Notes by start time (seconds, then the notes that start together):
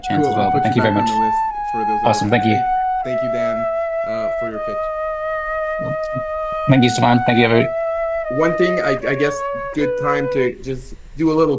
0.00 F#5
0.76 A5
1.50 G#5
2.27 F#5
3.02 E5
4.51 D#5
6.73 F#5
7.50 E5
8.24 D#5
9.01 C#5
9.78 B4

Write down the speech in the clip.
chance Cool. as well. But thank you very on much. the list for those. Awesome. Thank you. Thank you, Dan, uh, for your pitch. Thank you, Stephane. Thank you, everybody. One thing, I, I guess, good time to just do a little